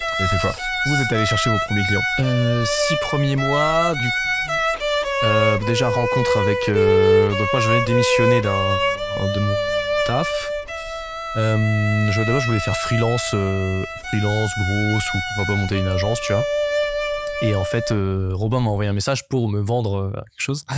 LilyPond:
\new Staff \with { instrumentName = "violin" } { \time 4/4 \tempo 4 = 107 e''4 fis''4 e''4 fis''4 | d''2 e''4 fis''4 | e''8 d''8 cis''4 b'2 | a'4 cis''4 b'4 cis''4 |
d''2. e''4~ | e''1~ | e''4 fis''2. | d''1 | }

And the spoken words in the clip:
Vous avez fait quoi? Vous êtes allé chercher vos premiers clients? Euh, six premiers mois, du coup, euh, déjà rencontre avec. euh, donc moi, je venais de démissionner d'un de mon, mon taf. Euh, je, d'abord, je voulais faire freelance, euh, freelance, grosse ou pourquoi pas monter une agence, tu vois. Et en fait, euh, Robin m'a envoyé un message pour me vendre euh, quelque chose.